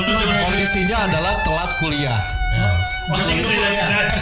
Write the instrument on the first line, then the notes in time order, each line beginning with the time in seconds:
violin
0.00 E5
0.25 F5
0.45 G5
0.96 A5
1.64 G5
1.91 F#5
3.45 A5
3.95 F#5